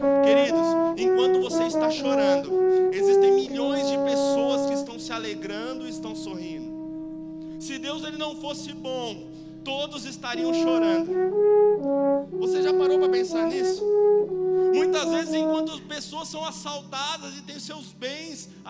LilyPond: \new Staff \with { instrumentName = "horn" } { \time 4/4 \tempo 4 = 122 cis'4 e'4 fis'4 e'8 dis'8 | cis'4 fis'4 g'4 cis'4~ | cis'2 dis'2~ | dis'1~ |
dis'1~ | dis'4 e'4. fis'8 gis'4 | cis'4 fis'2 e'8 fis'8 | gis'4 fis'4. e'8 dis'4 | }